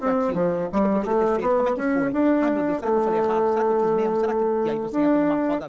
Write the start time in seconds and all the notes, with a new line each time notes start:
0.00 C4
0.33 F3
0.72 G3
1.04 A3
1.41 B3
1.76 C#4
2.12 D4
2.82 A3
4.91 D4